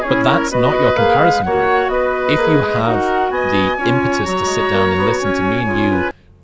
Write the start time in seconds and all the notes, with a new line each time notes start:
0.00 C#4 E4 G#4 C#5
0.27 A#4
0.49 B3 F#4 B4 D#5
0.95 A#3 G#4 F5
1.20 G#3
1.42 A#3 F#4 C#5 F#5
1.88 B3 B4 D#5
2.36 A#3 G#4
2.61 G#3
2.83 D#4 F#4 A#4 F#5
3.30 B3 D#5 G#5
3.77 C#4 F4 C#5
4.24 F#3 F#4 A#5
4.45 G#3
4.72 A#3
4.97 B3
5.19 C#4 G#5
5.63 C#3 F4
5.91 B4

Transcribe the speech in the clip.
But that's not your comparison group. If you have the impetus to sit down and listen to me and you